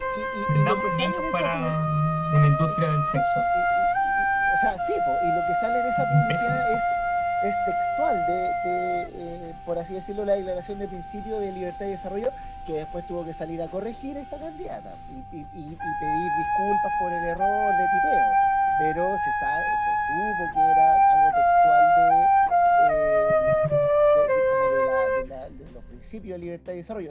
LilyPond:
\new Staff \with { instrumentName = "flute" } { \time 4/4 \tempo 4 = 76 c''2 dis''2 | f''4 g''4 f''2~ | f''2.~ f''8 g''8~ | g''1~ |
g''1 | gis''2 g''2 | gis''2 g''4 f''4 | g''8 f''8 dis''4 d''8. c''4~ c''16 | }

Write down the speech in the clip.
Y, y, niños para una industria del sexo. o sea, sí, y lo que sale en esa publicidad es, es textual de, eh, por así decirlo, la declaración de principio de libertad y desarrollo, que después tuvo que salir a corregir esta candidata y, pedir disculpas por el error de tipeo. Pero se, sabe, se supo que era algo textual de eh, como de, la, de, los principios de libertad y desarrollo.